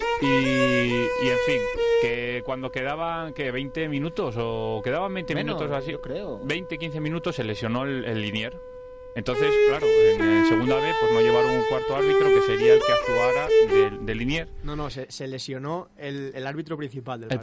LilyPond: \new Staff \with { instrumentName = "violin" } { \time 4/4 \tempo 4 = 138 ais'8 b'8 cis''4 b'2 | ais'4 b'2.~ | b'1~ | b'1~ |
b'1~ | b'4. gis'4 a'4 e'8~ | e'8 a'2. g'8~ | g'4 a'8 d''8 b'4 a'8 g'8 | }